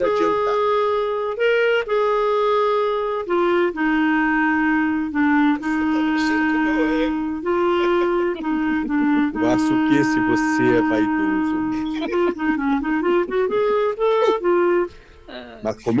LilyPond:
\new Staff \with { instrumentName = "clarinet" } { \time 4/4 \tempo 4 = 129 gis'2. ais'4 | gis'2. f'4 | dis'2. d'4 | dis'1 |
f'2 dis'4 d'4 | dis'1~ | dis'2 f'8 dis'8 cis'8 dis'8 | f'8 fis'8 gis'4 a'4 f'4 | }